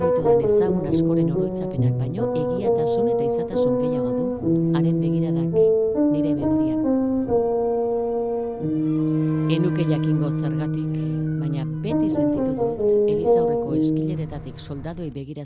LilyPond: \new Staff \with { instrumentName = "tuba" } { \time 4/4 \tempo 4 = 136 b8 ais8 gis8 fis8 e4 fis4 | b,4 b4 ais2 | b2 e2~ | e8 a4 d'4 dis'4 c'8~ |
c'8 ais2. dis8~ | dis1~ | dis2. dis'8 d'8 | c'8 ais8 gis4 ais4 dis4 | }